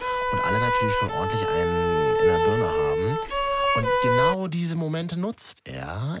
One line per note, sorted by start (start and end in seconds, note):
0.00 1.08 B4
1.08 3.26 A4
3.30 3.83 C#5
3.83 4.34 B4